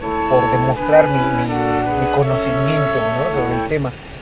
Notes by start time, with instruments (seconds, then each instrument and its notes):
0.00 bassoon A3, clarinet E4, oboe C#5, flute A5
0.73 bassoon B3, clarinet D4, oboe B4, flute G#5
1.09 bassoon C#4, clarinet E4
1.46 bassoon D4, clarinet F#4, oboe A4, flute F#5
1.85 clarinet G#4, oboe B4
2.21 bassoon C#4, clarinet A4, oboe C#5, flute E5
2.95 bassoon A3
3.32 clarinet E4, flute F#5
3.50 flute G5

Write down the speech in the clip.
por demostrar mi, mi, mi conocimiento, ¿no? Sobre el tema.